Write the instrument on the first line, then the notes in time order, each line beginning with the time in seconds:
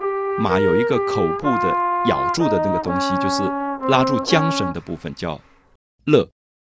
trombone
0.00 G4
0.48 A#4
0.92 G4
1.43 F4
2.39 D#4
2.85 C#4
3.79 C4
4.28 C#4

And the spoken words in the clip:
马有一个口部的咬住的那个东西，就是拉住缰绳的部分，叫乐。